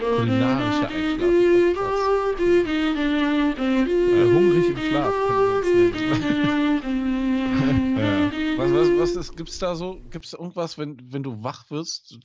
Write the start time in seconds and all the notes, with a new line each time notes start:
0.00 A#3
0.27 C4
0.57 D4
0.89 D#4
1.19 F4
1.74 G4
2.38 F4
2.65 D#4
2.94 D4
3.57 C4
3.85 F4
4.76 D#4
5.03 G4
5.62 F4
5.94 D#4
6.21 D4
6.82 C4
8.01 D4
8.31 D#4
8.59 F4